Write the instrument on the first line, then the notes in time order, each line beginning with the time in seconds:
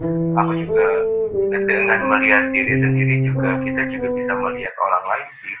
tuba
0.00 E3
0.67 A3
1.33 G3
2.00 C4
2.67 C3
3.35 C4
3.98 B3